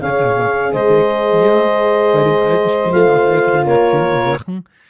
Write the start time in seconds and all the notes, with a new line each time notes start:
0.00 C#4 G#4 C#5 F5
0.72 G#3 C5 D#5
2.91 A3 F4 F5
3.64 A#3 A#4 C#5